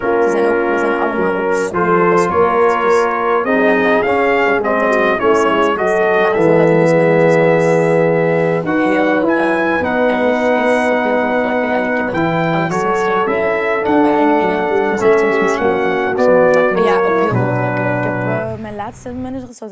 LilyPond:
<<
  \new Staff \with { instrumentName = "trumpet" } { \time 4/4 \tempo 4 = 104 ais'2. c''4 | cis''2 dis''4 f''4 | dis''4 cis''4 dis''4 e''4~ | e''2. fis''4 |
gis''4 fis''2.~ | fis''4 g''4 cis''4 e''4 | fis''2 e''4 fis''4 | d''4 cis''4 b'2 | }
  \new Staff \with { instrumentName = "horn" } { \time 4/4 f'2 ais'4 a'4 | ais'2 gis'2~ | gis'8 fis'8 e'4 a'2 | gis'2. b'4~ |
b'1~ | b'2 a'2~ | a'2~ a'8 g'8 fis'4~ | fis'4. e'8 d'2 | }
  \new Staff \with { instrumentName = "trombone" } { \time 4/4 cis'2. f'4~ | f'2 dis'4 cis'4 | c'4 cis'4 fis'4 b4~ | b2. fis'4 |
e'4 dis'2.~ | dis'4 e'4 fis'4 e'4 | d'2 cis'2 | b4 ais4 fis2 | }
  \new Staff \with { instrumentName = "tuba" } { \time 4/4 ais2 fis4 f4 | ais2 c'4 cis'4 | gis4 a8 gis8 fis4 e4~ | e2. dis'4 |
e'4 b2.~ | b4 e4 fis4 cis'4 | d'4 fis8 g8 a4 ais4 | b4 fis4 b,2 | }
>>